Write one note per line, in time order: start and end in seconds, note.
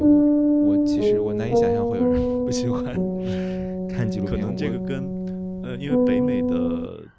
0.00 0.97 D4
0.97 1.47 G#3
1.50 1.98 A#3
1.98 2.94 B3
2.94 5.89 F#3
5.89 6.86 B3